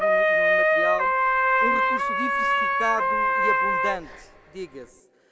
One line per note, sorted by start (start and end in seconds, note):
0.00 0.99 D#5
0.99 1.98 C5
1.98 2.98 C#5
2.98 3.98 C5